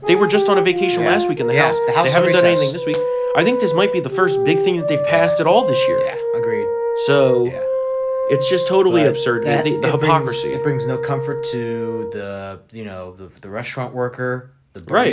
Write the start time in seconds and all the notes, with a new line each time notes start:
0.02 G#4
0.33 G4
0.70 F4
1.36 A#4
2.05 C5
2.73 B4
4.08 G4
4.77 D5
5.45 C5
6.11 A#4
7.50 C5
8.89 A#4